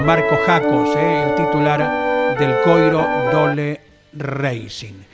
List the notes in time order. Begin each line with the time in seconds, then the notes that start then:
0.00 C#4 E4 A4 E5
0.60 D4 F#5
1.20 C#4
1.79 B3 B4 G5
2.35 A3 A4 C5 F#5
2.94 B3 D4 B4 G5
3.24 C#4 E4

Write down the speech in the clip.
Marco Jacos, eh, el titular del Coiro Dole Racing.